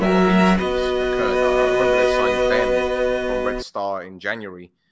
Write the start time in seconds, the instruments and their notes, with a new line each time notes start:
0.00 cello F#3, viola F#4, violin A#4 E5
0.57 cello B3, violin B4 D#5